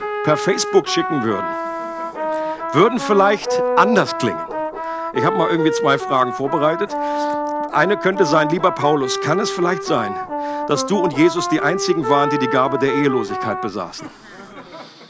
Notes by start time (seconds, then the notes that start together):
0.00 G#4
0.85 F#4
1.29 E4
2.15 D#4
2.58 E4
2.97 C#4
3.45 B3
4.05 E4
4.51 D#4
4.75 E4
5.14 A4
5.56 A#4
5.99 F#4
6.46 E4
6.88 D4
7.70 E4
8.13 D4
8.59 E4
8.79 F#4
9.01 G4
9.85 F#4
10.28 D4
10.71 C4
10.91 D4
11.15 E4
11.35 F4
11.57 G4
12.02 A4
12.64 E4
12.86 A4
13.07 G4
13.29 F#4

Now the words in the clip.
per Facebook schicken würden, würden vielleicht anders klingen. Ich habe mal irgendwie zwei Fragen vorbereitet. Eine könnte sein, lieber Paulus, kann es vielleicht sein, dass du und Jesus die einzigen waren, die die Gabe der Ehelosigkeit besaßen?